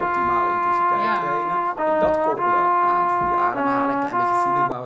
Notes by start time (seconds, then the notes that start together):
0.00 F4
1.78 D#4
2.37 F4
3.53 C#4
4.12 F4